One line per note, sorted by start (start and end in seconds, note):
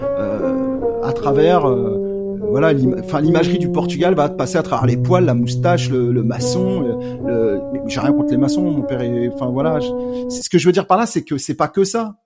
0.00 0.40 C#4
0.40 0.80 C4
0.81 1.20 A#3
1.20 1.60 G#3
1.60 2.40 G3
2.40 2.80 G#3
2.83 3.23 F#3
3.24 3.97 F3
3.97 4.77 F#3
4.81 6.39 B2
6.39 7.19 B3
7.22 8.00 C#4
8.00 8.80 D4
8.80 9.60 C#4
9.61 10.41 B3